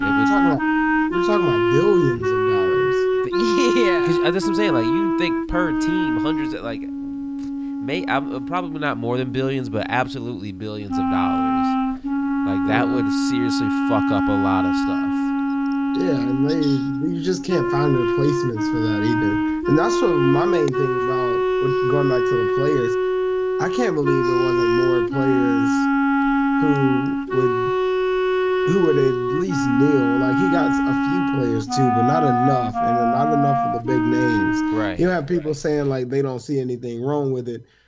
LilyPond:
\new Staff \with { instrumentName = "clarinet" } { \time 4/4 \tempo 4 = 55 cis'8 dis'8 f'4 fis'4 f'4 | e'4 dis'4 cis'2~ | cis'2 c'4 cis'4~ | cis'1 |
f'4 dis'4 f'4 fis'4~ | fis'2 f'4 cis'4~ | cis'4 fis'2 cis'4~ | cis'4 b4 ais4 dis'4 | }